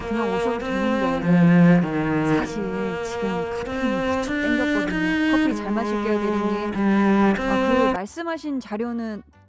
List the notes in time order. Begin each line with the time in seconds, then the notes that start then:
0.00 A#3
0.61 C4
1.22 F3
1.82 D#3
2.44 A#3
3.66 C4
4.27 D4
4.90 D#4
5.50 G#3
6.75 G3
7.37 C4